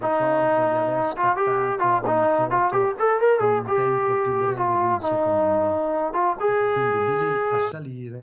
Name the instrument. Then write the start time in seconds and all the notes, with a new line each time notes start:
trombone
0.02 D#4
1.16 F4
1.36 G4
1.79 F4
2.06 D#4
2.50 F4
2.72 G4
2.99 A4
3.20 A#4
3.39 G#4
3.67 G4
4.56 F4
5.01 D#4
6.13 F4
6.40 G#4